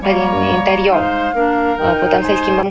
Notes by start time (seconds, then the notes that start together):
0.00 G3 A#3 C#5 A#5
0.89 G#3 D#4 C5 F5
1.33 A#3 D4 A#4
1.77 D#3 D#4 G5
2.20 G#3 C5 G#5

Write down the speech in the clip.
pe din interior uh, putem să-i schimbăm